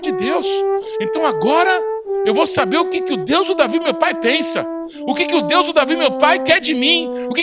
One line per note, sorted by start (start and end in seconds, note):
0.02 0.40 F#4
0.40 0.81 G4
0.82 2.05 A4
2.05 2.45 G4
2.45 3.28 F#4
3.28 4.92 E4
4.93 5.73 D4
5.73 6.56 C4
6.59 7.40 B3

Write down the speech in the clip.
de Deus. Então agora eu vou saber o que, que o Deus do Davi, meu pai, pensa. O que, que o Deus do Davi, meu pai, quer de mim? O que,